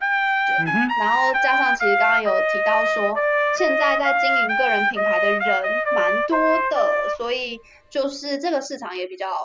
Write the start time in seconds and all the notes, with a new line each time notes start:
0.00 G5
0.65 G#5
0.88 A#5
1.33 G5
1.79 F5
2.25 D#5
3.15 D5
3.57 D#5
4.03 F5
4.48 G5
4.95 D#5
5.39 F5
5.63 D#5
5.85 D5
6.31 C5
6.74 D5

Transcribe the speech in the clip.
对。嗯。然后加上其实刚刚有提到说，现在在经营个人品牌的人蛮多的，所以就是这个市场也比较